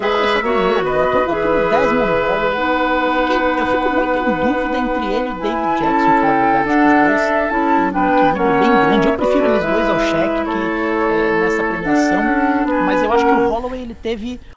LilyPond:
<<
  \new Staff \with { instrumentName = "flute" } { \time 4/4 \tempo 4 = 142 e''2 dis''4 e''4~ | e''2 fis''2~ | fis''1~ | fis''8. gis''4 a''4 g''4 fis''16~ |
fis''8. e''4 a''4 g''4 fis''16~ | fis''4~ fis''16 e''8 d''4 e''4~ e''16~ | e''8. cis''2.~ cis''16 | fis''2 gis''4 fis''4 | }
  \new Staff \with { instrumentName = "oboe" } { \time 4/4 b'4 cis''4 b'2~ | b'1~ | b'1~ | b'4.~ b'16 a'2~ a'16~ |
a'2~ a'8. b'4 cis''16~ | cis''4.~ cis''16 b'2~ b'16~ | b'8. a'2.~ a'16~ | a'2 b'4 ais'4 | }
  \new Staff \with { instrumentName = "clarinet" } { \time 4/4 gis'4 fis'2 gis'4~ | gis'2 dis'2~ | dis'1~ | dis'8. e'2. d'16~ |
d'4.~ d'16 e'4 d'4 cis'16~ | cis'4.~ cis'16 fis'4 e'4~ e'16~ | e'1 | d'2. cis'4 | }
  \new Staff \with { instrumentName = "bassoon" } { \time 4/4 gis4 ais4 b4 e4~ | e2 b2~ | b1~ | b8. e'4 cis'2 d'16~ |
d'4.~ d'16 cis'4 b4 ais16~ | ais4.~ ais16 b8 a8 gis4~ gis16~ | gis8. a2.~ a16 | d'4 cis'4 b4 ais4 | }
>>